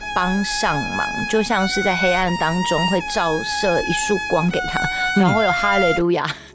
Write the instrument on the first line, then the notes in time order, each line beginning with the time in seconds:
violin
0.00 G#5
1.49 F#5
2.26 A#5
2.99 G#5
4.50 F#5
5.25 F5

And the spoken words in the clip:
帮上忙，就像是在黑暗当中会照射一束光给他，然后有哈利路亚，